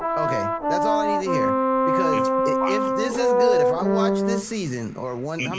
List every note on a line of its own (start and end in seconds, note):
0.00 0.61 E4
0.61 1.24 D4
1.24 3.13 C4
3.15 3.78 B3
3.80 4.44 G3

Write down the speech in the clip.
Okay, that's all I need to hear. Because It's i- wild. if this is good, if I watch this season or one, how Mhm.